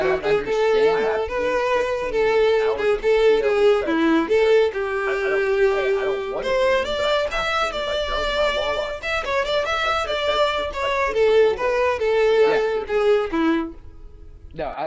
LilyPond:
\new Staff \with { instrumentName = "violin" } { \time 4/4 \tempo 4 = 140 fis'8 gis'8 a'2 b'4~ | b'4 a'4. gis'8 a'4 | gis'4 e'4 a'4 g'4~ | g'2. c''4 |
d''4 e''4 d''2~ | d''4 e''8 cis''8 d''8 e''4 d''8~ | d''4 cis''4 a'4 b'4 | a'2 gis'4 e'4 | }